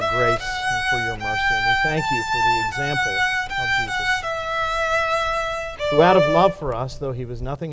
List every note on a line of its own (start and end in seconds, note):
0.00 0.39 E5
0.39 1.16 F#5
1.20 1.97 G5
1.97 2.71 A5
2.71 3.48 F#5
3.49 3.87 G5
3.87 4.22 F#5
4.22 5.76 E5
5.78 6.55 D5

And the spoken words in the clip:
grace and for your mercy, and we thank you for the example of Jesus, who, out of love for us, though he was nothing